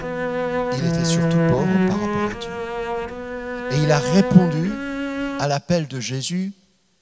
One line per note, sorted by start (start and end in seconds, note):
0.00 0.78 B3
0.80 1.57 E3
1.57 1.92 F#3
1.92 2.31 G#3
2.32 3.09 A#3
3.09 4.64 B3
4.66 5.44 C#4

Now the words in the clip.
Il était surtout pauvre par rapport à Dieu. Et il a répondu à l'appel de Jésus.